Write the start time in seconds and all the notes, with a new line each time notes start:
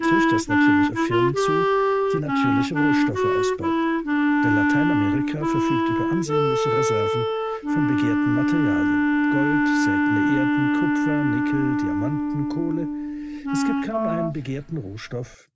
0.00 E4
0.47 D4
0.92 E4
1.08 F4
1.33 G4
2.23 C#4
2.71 D4
3.11 F#4
3.59 E4
4.03 D4
5.38 E4
6.26 A4
7.62 D4
13.42 C#4
13.87 A3